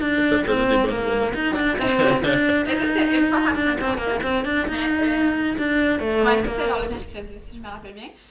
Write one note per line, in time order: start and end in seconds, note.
0.00 0.44 D4
0.47 0.88 C4
0.88 1.33 A#3
1.34 1.55 D#4
1.55 1.77 D4
1.78 2.22 C4
2.24 2.65 D4
2.65 3.54 D#4
3.55 3.77 D4
3.80 3.97 C4
3.97 4.20 A#3
4.22 4.45 C4
4.45 4.67 D4
4.67 5.56 D#4
5.58 5.99 D4
5.99 6.44 A3
6.46 6.90 A#3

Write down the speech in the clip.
Fait que ça te faisait des bonnes journées. Ouais. Mais ça, c'était une fois par semaine en fait. Mais. Euh... Ouais, ça c'était genre le mercredi, si je me rappelle bien.